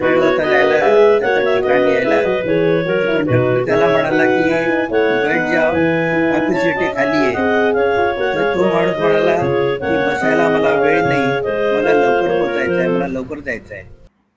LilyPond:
<<
  \new Staff \with { instrumentName = "clarinet" } { \time 4/4 \tempo 4 = 147 b'8 cis''8 dis''4 e''4 fis''8 e''8 | dis''4 e''8 dis''8 cis''2 | b'4 e''4 fis''4 gis''4 | fis''2 gis''2 |
a''4 gis''4 fis''4 f''4 | fis''8 f''8 dis''2 cis''4 | fis''2 f''2 | dis''4 f''4 cis''4 c''4 | }
  \new Staff \with { instrumentName = "clarinet" } { \time 4/4 fis'4 b'2 cis''4 | b'2. ais'4 | fis'4 cis''4 b'2 | cis''4 b'2. |
cis''8 dis''8 e''4 dis''4 cis''4~ | cis''2 c''4 gis'4 | cis''4 dis''4. cis''16 c''16 cis''4 | c''2~ c''8 ais'4 a'8 | }
  \new Staff \with { instrumentName = "horn" } { \time 4/4 dis'8 e'8 fis'4 gis'4 fis'4~ | fis'4 e'8 fis'8 gis'4 fis'8 e'8 | dis'4 gis'4 fis'4 e'8 dis'8 | e'4 dis'4 e'2~ |
e'8 fis'8 cis'8 fis'8 gis'2 | fis'8 gis'8 ais'4 gis'8 fis'8 f'4 | cis'4 gis'2.~ | gis'4 f'2. | }
  \new Staff \with { instrumentName = "tuba" } { \time 4/4 b4. ais8 gis4 ais4 | b8 ais8 gis8 fis8 e4 fis4 | b,4 cis'4 dis'4 e'4 | a4 b4 e4 e'8 dis'8 |
cis'2 c'4 cis'8 f'8 | ais8 gis8 fis4 gis4 cis4 | ais4 c'4 cis'4 cis4 | gis4 a4 ais4 f4 | }
>>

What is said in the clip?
वेळ होता जायला त्याचं ठिकाण यायला. तर कंडक्टर त्याला म्हणाला की बैठ जाओ कॅपॅसिटी सीटे खाली आहे. तर तो माणूस म्हणाला की बसायला मला वेळ नाही मला लवकर पोचायचं आहे मला लवकर जायचं आहे.